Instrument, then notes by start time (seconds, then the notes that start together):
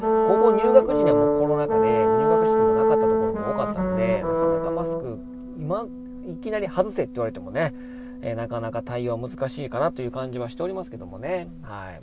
bassoon
0.00 A3
0.86 D3
1.67 A3
3.32 G#3
3.76 F#3
4.20 E3
5.02 B3